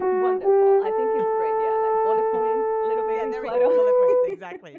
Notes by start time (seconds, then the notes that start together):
0.00 F#4
0.43 G4
0.82 A4
3.50 B4